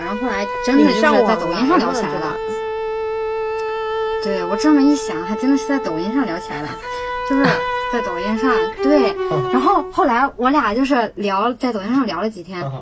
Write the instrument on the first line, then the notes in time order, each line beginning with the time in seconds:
violin
0.00 B4
1.59 A4
6.82 B4
8.34 A4
8.77 G4
9.16 F#4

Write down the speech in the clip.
然后后来真的就是在抖音上聊起来了了对我这么一想，还真的是在抖音上聊起来的，就是在抖音上对。然后后来我俩就是聊，在抖音上聊了几天。